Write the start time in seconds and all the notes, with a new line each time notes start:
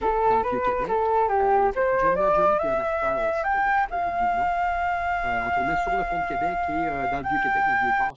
0.01 A4
0.43 B4
0.88 A4
1.28 G4
1.75 C5
2.15 D5
2.58 E5
3.43 G5
3.90 F5
7.23 G5